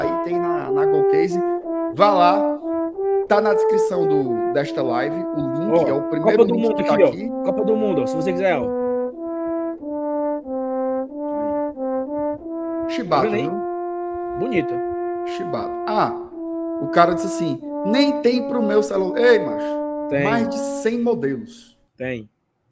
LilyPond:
\new Staff \with { instrumentName = "horn" } { \time 4/4 \tempo 4 = 92 e'8 f'8 g'4 f'8 e'8 d'4 | e'8 g'8 a'4 g'8 f'8 e'4~ | e'2 d'4 c'4~ | c'4 b4 e'4 d'4 |
c'4 d'4 c'8 d'8 e'4 | f'1~ | f'4 e'2 d'4 | cis'4 d'2 cis'4 | }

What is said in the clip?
aí tem na, na GoCase. Vá lá, tá na descrição do, desta live, o link, Ó, é o primeiro Copa do link Mundo que tá aqui, ó. aqui. Copa do Mundo, ó. Se você quiser, ó. Aí. Chibata, aí? viu? Bonita. Chibata. Ah, o cara disse assim: nem tem pro meu celular. Ei, macho, Tem. Mais de 100 modelos. Tem.